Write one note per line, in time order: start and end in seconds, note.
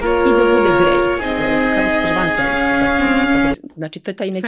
0.00 1.19 A#3
0.00 1.20 F4
0.00 1.17 A#4
0.00 1.22 C#5
1.17 2.34 C4
1.17 2.37 D#4
1.17 3.53 G#4
1.17 2.36 D#5
2.34 3.52 C#4
2.34 2.98 C#4
2.34 3.54 F5
2.98 3.26 C4
3.26 3.54 C#4